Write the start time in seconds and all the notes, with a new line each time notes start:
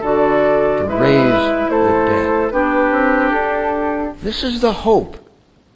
0.00 D3 F#4 A4 D5
0.84 G#3 E4 B4 E5
1.69 A3 A4 C5
2.49 B3 D4 G4 B4
2.90 C4
3.30 D4 A4